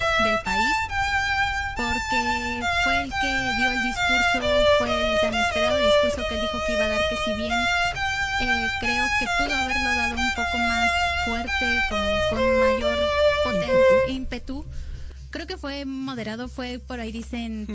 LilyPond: \new Staff \with { instrumentName = "violin" } { \time 4/4 \tempo 4 = 136 e''4 a''4 g''2 | a''2 f''4 g''4~ | g''4 f''4 d''4 dis''4 | f''8 dis''8 d''4 dis''2~ |
dis''4 f''4 g''2 | gis''4 f''8 g''8 gis''4 g''8 f''8~ | f''2 g''4 dis''4 | c''4 d''2 c''4 | }